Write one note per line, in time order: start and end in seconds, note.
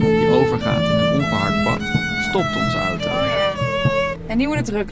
0.00 0.59 A4
0.60 1.19 D5
1.19 1.78 E5
1.80 2.37 F#5
2.37 2.96 E5
2.99 3.55 D5
3.55 4.15 C#5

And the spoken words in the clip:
die overgaat in een onverhard pad, stopt onze auto. Oh ja. En nu wordt het druk.